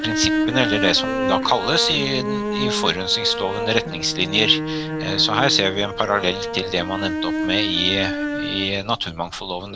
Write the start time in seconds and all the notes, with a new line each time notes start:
0.00 D#4
0.50 D4
0.95 C4
1.45 A#3
1.95 G#3
2.93 A#3
3.85 D#3
5.82 A#3
6.78 D#4
7.74 D4